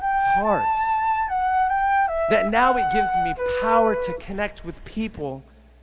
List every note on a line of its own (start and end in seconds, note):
0.00 0.42 G5
0.43 1.28 A5
1.28 1.69 F#5
1.69 2.07 G5
2.07 2.50 E5
2.51 3.36 F#5
3.37 4.21 B4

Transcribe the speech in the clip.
heart that now it gives me power to connect with people